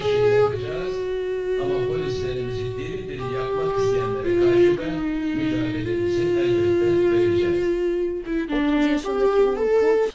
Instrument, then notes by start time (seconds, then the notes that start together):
viola
0.00 G#4
0.52 F#4
3.18 G4
4.24 F4
4.79 D#4
5.85 F4
8.26 E4
8.48 D4
9.03 G4
9.56 A4